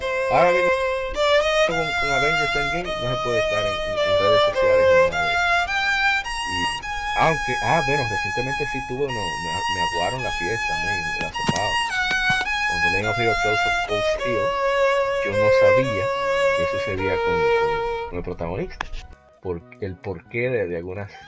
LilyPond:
\new Staff \with { instrumentName = "violin" } { \time 4/4 \tempo 4 = 106 c''2 d''8 dis''8 f''4~ | f''4 dis''2 d''4 | c''4 f''4 g''4 ais''4 | gis''1 |
ais''2 gis''2 | ais''4 fis''4 gis''4 f''4~ | f''8 dis''8 cis''2 c''4 | cis''2 ais'2 | }